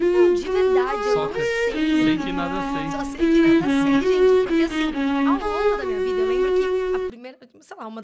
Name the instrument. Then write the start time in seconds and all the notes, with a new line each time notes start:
viola
0.00 F4
0.45 F#4
0.87 G#4
1.35 A#4
1.74 D#4
2.17 C#4
3.19 E4
3.63 C#4
4.01 F#4
4.49 E4
4.70 D#4
4.93 C#4
5.40 G#4
5.81 F#4